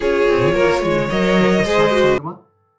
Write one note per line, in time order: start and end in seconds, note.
0.00 0.28 C#4
0.00 1.10 F4
0.00 0.53 G#4
0.00 1.09 C#5
0.28 0.55 C4
0.53 0.81 A#3
0.53 0.81 A#4
0.81 1.08 G#3
0.81 1.66 C#5
1.09 1.64 F#3
1.09 1.65 A#4
1.09 2.18 D#5
1.64 2.18 G#3
1.64 1.91 G#4
1.64 2.18 C5
1.91 2.18 F#4